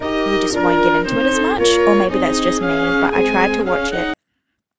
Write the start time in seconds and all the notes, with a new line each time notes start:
0.00 D#4 G4 A#4 D#5
0.52 D4 F4 A#4
1.02 C4 D#4 C5
1.32 A4
1.57 A#3 F4 A#4 C#5
2.07 C4 D#4 G#4 D#5
2.60 C#4 F5
3.11 G#3 C4 G#5
3.65 C#4 F5
3.91 D#4 F#5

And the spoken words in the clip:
you just won't get into it as much. Or maybe that's just me, but I tried to watch it